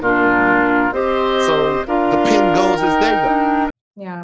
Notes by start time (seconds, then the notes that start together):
0.00 A#2 D4 F4 A#4
0.91 C4 G4 C5 D#5
1.86 D4 F4 A#4 F5
2.76 D#4 G5
3.25 D4